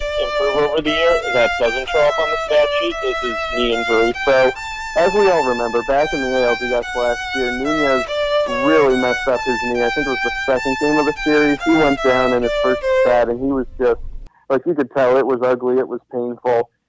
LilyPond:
\new Staff \with { instrumentName = "violin" } { \time 4/4 \tempo 4 = 145 d''2 e''4 f''4 | g''8 f''8 e''4 d''4 e''4~ | e''4 f''4 g''4 a''4~ | a''2~ a''8 g''4.~ |
g''8 fis''2 e''4 d''8~ | d''8 cis''4 fis''4 a''4 g''8~ | g''4. a''4. g''4 | f''4 e''4 d''4 c''4 | }